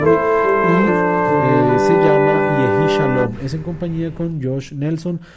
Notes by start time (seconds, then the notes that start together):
0.00 A3 E4 A4 C5
0.43 G3
0.84 F3 D4
1.27 D3
1.65 G3 G4 B4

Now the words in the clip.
hoy y eh, se llama Yehi Shalom. Es en compañía con Josh Nelson.